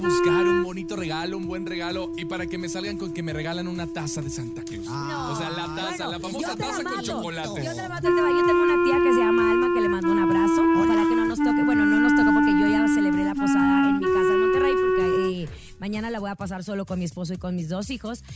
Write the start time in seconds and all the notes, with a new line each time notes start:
0.00 F4
0.65 E4
8.02 F4
9.99 E4
11.35 D4
13.35 C#4
14.00 F#4